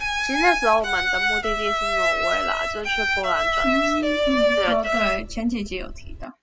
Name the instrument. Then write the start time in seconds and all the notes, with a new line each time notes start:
violin
0.00 G#5
0.83 F#5
1.43 E5
2.84 G5
3.23 E5
4.02 D5
4.83 E5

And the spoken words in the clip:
其实那时候我们的目的地是挪威啦，就是去波兰转机。嗯，对对对，哦、对，前几集有提到。